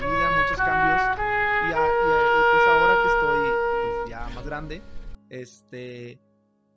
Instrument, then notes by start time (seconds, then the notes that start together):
oboe
0.00 C#5
0.57 F#4
1.17 G#4
1.74 A#4